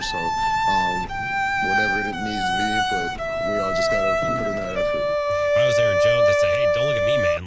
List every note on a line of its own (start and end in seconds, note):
0.00 1.05 A5
1.09 2.12 G5
2.12 3.17 F#5
3.18 4.75 E5
4.75 7.37 D5